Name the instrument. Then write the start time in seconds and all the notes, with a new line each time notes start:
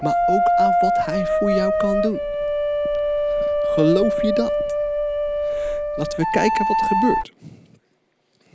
flute
0.00 F5
1.03 D#5
2.06 D5
6.20 A5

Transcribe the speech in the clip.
maar ook aan wat hij voor jou kan doen. Geloof je dat? Laten we kijken wat er gebeurt.